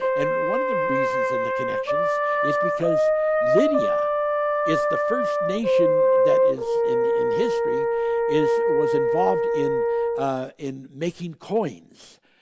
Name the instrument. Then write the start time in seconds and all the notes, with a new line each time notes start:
horn
0.00 C5
1.86 D5
2.82 D#5
3.73 D5
5.62 C5
6.57 A#4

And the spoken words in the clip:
And one of the reasons and the connections is because Lydia is the first nation that is in, in history is was involved in uh, in making coins.